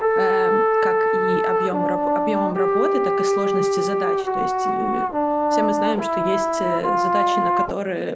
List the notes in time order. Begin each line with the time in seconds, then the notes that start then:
0.00 A4
1.71 D4
2.54 G4
4.25 F#4
5.11 D4
5.98 E4
6.82 F4